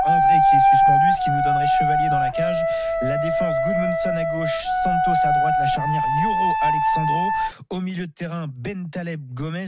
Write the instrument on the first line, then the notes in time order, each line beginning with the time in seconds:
flute
0.00 G5
1.16 F#5
2.32 E5
4.61 F#5
5.76 A5